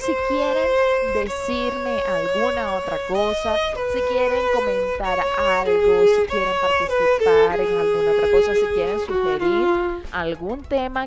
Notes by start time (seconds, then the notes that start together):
0.00 C5
1.27 C#5
3.14 D#5
3.75 B4
5.04 C#5
5.65 G#4
6.29 C#5
6.89 B4
7.19 A4
7.51 G#4
9.08 F#4
9.39 F4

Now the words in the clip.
Si quieren decirme alguna otra cosa, si quieren comentar algo, si quieren participar en alguna otra cosa, si quieren sugerir algún tema